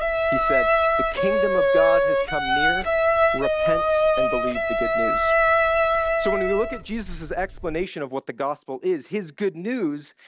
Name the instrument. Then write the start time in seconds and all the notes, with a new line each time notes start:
violin
0.00 E5
1.15 C#5
2.26 F#5
2.85 E5
3.41 D#5
4.53 E5